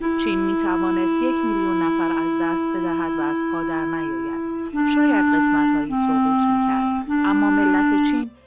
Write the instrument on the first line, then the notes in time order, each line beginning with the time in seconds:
clarinet
0.01 E4
4.73 D4
5.87 C4
7.06 D4